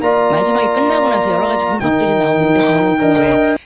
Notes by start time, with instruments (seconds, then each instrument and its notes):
0.00 tuba A#3, trombone F4, horn D5, trumpet A#5
1.79 tuba D#3, trombone D#4, horn A#4, trumpet G5
2.40 tuba D#4
2.98 tuba D4, trombone A#4, horn D#5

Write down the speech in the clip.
마지막에 끝나고 나서 여러 가지 분석들이 나오는데 저는 그 왜,